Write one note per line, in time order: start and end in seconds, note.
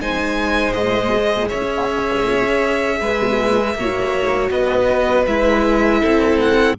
0.00 1.50 G#3
0.00 0.75 D#4
0.00 1.48 C5
0.00 0.72 G#5
0.72 3.77 G#4
0.72 1.47 D#5
1.48 3.00 C#4
1.48 2.98 C#5
1.48 4.49 E5
3.00 3.74 G#3
3.00 3.75 B4
3.74 4.49 A#3
3.74 5.27 F#4
3.74 4.50 C#5
4.50 5.25 B3
4.50 6.00 B4
4.50 5.26 D#5
5.27 6.02 G#3
5.27 6.75 E4
5.27 6.39 E5
6.00 6.75 C4
6.00 6.75 A4
6.39 6.75 F#5